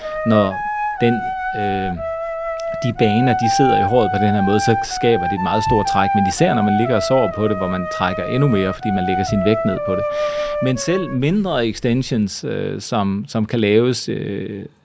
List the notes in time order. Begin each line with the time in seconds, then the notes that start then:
0.00 D#5
0.49 G#5
0.96 F#5
1.95 E5
2.95 F#5
3.41 G5
3.88 F#5
4.37 G5
4.88 F#5
5.11 G5
5.36 A5
5.84 G5
6.36 F#5
6.84 E5
7.31 D#5
8.79 F#5
9.27 E5
9.75 D5
10.73 C#5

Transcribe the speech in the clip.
når den, øh, de baner, de sidder i håret på den her måde, så skaber det et meget stort træk, men især når man ligger og sover på det, hvor man trækker endnu mere, fordi man lægger sin vægt ned på det. Men selv mindre extensions, øh, som, som kan laves øh,